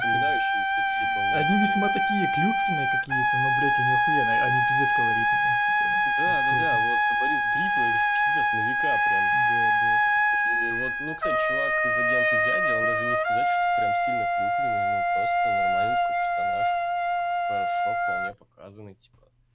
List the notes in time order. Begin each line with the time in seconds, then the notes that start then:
0.00 G5
3.09 G#5
11.21 D#5
13.24 F5